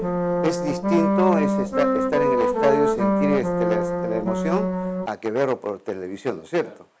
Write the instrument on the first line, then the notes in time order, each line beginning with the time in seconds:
bassoon
0.00 F3
0.81 G3
1.71 C4
2.11 B3
2.53 A3
2.97 G3
3.41 F3
4.24 F#3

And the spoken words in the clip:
Es distinto es esta- estar en el estadio sentir este, la, la emoción a que verlo por televisión, ¿no es cierto?